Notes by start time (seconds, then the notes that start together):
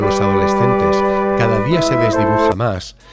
0.00 G3 G4 B4 D5
1.69 G#3 E4 E5
2.12 A3 A4 C5